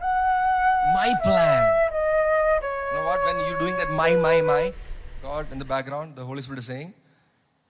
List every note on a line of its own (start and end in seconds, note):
0.00 1.20 F#5
1.20 1.90 E5
1.90 2.60 D#5
2.61 4.00 C#5
4.02 4.72 B4